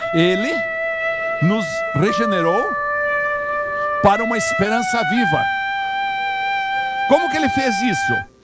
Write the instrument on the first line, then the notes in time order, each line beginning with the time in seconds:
trumpet
0.00 E5
2.05 D5
4.12 E5
4.64 F#5
5.16 G5